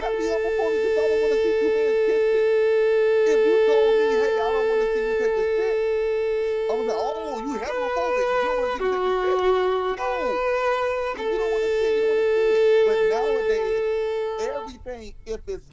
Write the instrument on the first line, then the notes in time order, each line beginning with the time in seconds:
violin
0.00 A4
7.67 B4
8.79 F#4
9.97 B4
11.17 A4